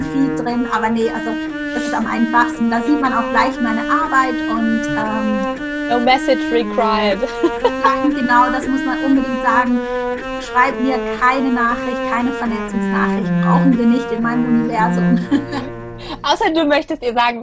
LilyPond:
\new Staff \with { instrumentName = "cello" } { \time 4/4 \tempo 4 = 118 dis4 ais4 dis'4 d'4 | dis'4 ais4 c'4 d'4 | dis'4 d'4 c'4 d'4 | dis'4 gis4 ais4 c'4 |
d'4 dis'4 c'4 b4 | c'8 ais8 a4 ais4 c'4 | ais8 gis8 g4 f4 ais4 | dis4 f4 ais,2 | }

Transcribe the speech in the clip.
Feed drin. Aber nee, also das ist am einfachsten. Da sieht man auch gleich meine Arbeit und ähm, No message required. nein, genau, das muss man unbedingt sagen. Schreib mir keine Nachricht, keine Vernetzungsnachricht. Brauchen wir nicht in meinem Universum. Außer du möchtest ihr sagen,